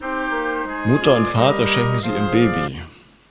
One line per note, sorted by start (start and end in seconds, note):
0.00 0.30 C4
0.00 0.98 D#4
0.00 0.68 G4
0.00 1.02 C5
0.30 0.64 A#3
0.64 1.32 G#3
0.64 1.36 G#4
0.98 1.32 F4
0.98 1.35 D5
1.34 2.01 G3
1.34 2.03 G4
1.34 2.02 A#4
1.34 2.02 D#5
2.02 2.68 F3
2.02 2.68 G#4
2.02 2.36 C5
2.02 2.68 F5
2.39 2.68 D5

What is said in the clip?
Mutter und Vater schenken sie ihrem Baby.